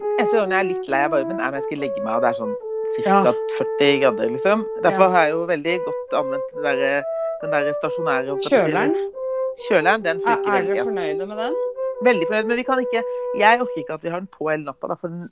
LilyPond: \new Staff \with { instrumentName = "horn" } { \time 4/4 \tempo 4 = 138 gis'4 fis'4 e'4. a'8 | cis''4. b'8 a'2~ | a'1~ | a'4 b'4 c''4 b'4 |
e''4 d''4 b'4 g'8 fis'8 | g'4 c''4 b'8 a'8 g'4~ | g'2 b'4 c''8 b'8~ | b'8 a'8 b'2. | }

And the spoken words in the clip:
Eneste gangen jeg er litt lei av varmen, er når jeg skal legge meg, og det er sånn ca. Ja. 40 grader, liksom. Derfor Ja. har jeg jo veldig godt anvendt det der, den der stasjonære. Kjøleren. Kjøleren, den funker veldig. er dere fornøyde med den? Veldig fornøyd. Men vi kan ikke Jeg orker ikke at vi har den på hele natta, for